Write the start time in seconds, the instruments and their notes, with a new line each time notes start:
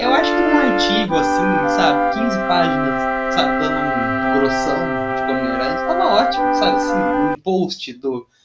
0.00 bassoon D4, clarinet F4, oboe A4, flute F5
1.07 bassoon B3, clarinet D4, oboe G4, flute G5
1.62 flute F5
2.11 clarinet C4, bassoon C4, flute E5
4.20 bassoon C3
5.28 bassoon C4
5.84 flute F5
6.32 bassoon B3, clarinet D4, flute G5
6.87 flute F5
7.12 flute G5